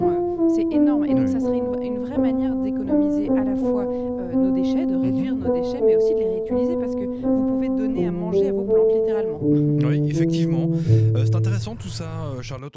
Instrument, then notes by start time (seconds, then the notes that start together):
tuba
0.00 F4
0.36 E4
0.71 D4
1.06 C4
1.42 B3
2.15 C4
2.89 D4
3.27 C4
3.61 B3
4.32 C4
5.44 B3
5.79 A3
6.49 B3
7.23 C4
7.96 F3
8.31 G3
8.67 A3
9.41 D3
10.13 E3
10.86 A2